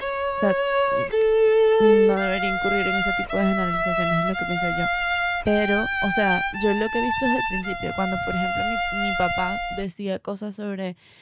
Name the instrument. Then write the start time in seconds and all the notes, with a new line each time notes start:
violin
0.00 C#5
1.11 A4
2.16 F5
3.28 E5
4.33 F5
5.45 G5
6.54 A5
7.63 F5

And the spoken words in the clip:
o sea, no debería incurrir en ese tipo de generalizaciones, es lo que pienso yo. Pero, o sea, yo lo que he visto desde el principio, cuando, por ejemplo, mi, mi papá decía cosas sobre,